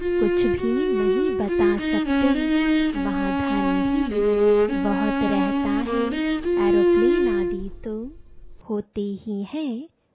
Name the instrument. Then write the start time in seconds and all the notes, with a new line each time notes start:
viola
0.00 F4
0.58 F#4
1.48 F4
1.78 D#4
2.05 C#4
2.34 D#4
2.94 C#4
4.11 G#3
4.69 C#4
5.85 A#3
6.11 D#4
6.43 F4